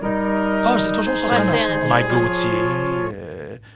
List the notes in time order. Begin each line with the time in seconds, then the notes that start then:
0.00 G3 D#4 A#4 D#5
1.03 G#3 G#4 C5
2.07 F3 F4 C#5